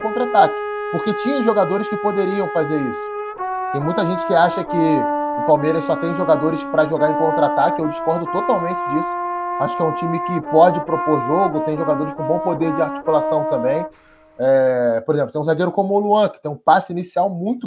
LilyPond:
\new Staff \with { instrumentName = "trombone" } { \time 4/4 \tempo 4 = 138 gis'1~ | gis'2.~ gis'8. fis'16~ | fis'8. e'2 d'4~ d'16~ | d'8. cis'2.~ cis'16 |
d'2 e'4 f'4~ | f'1 | d'4 f'4. dis'8 cis'4 | dis'4 cis'4 dis'2 | }